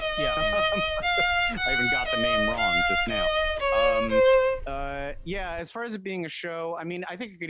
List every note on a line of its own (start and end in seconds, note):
0.00 1.02 D#5
1.02 1.53 F5
1.57 2.05 F#5
2.05 2.56 D#5
2.57 3.08 F5
3.08 3.59 D#5
3.59 4.09 C#5
4.09 4.60 C5